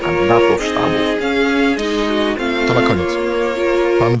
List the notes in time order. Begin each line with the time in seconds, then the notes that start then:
0.00 A#3 F4 A#4 C#5
0.58 C4 D#4 G#4 D#5
1.19 C#4 F5
1.76 G#3 D#4 D#5
2.08 F#4
2.36 A3 C4 F4 F5
2.95 A#3 C#5
3.55 F4 A#4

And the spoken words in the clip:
kandydatów, sztabów. To na koniec. Pan